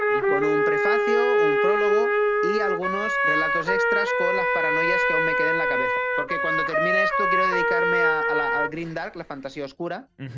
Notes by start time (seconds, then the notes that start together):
0.00 G#4
0.22 G4
0.41 G#4
2.82 C#5
3.67 A#4
4.05 B4
6.28 C#5
6.72 D#5
7.11 C#5
7.51 A#4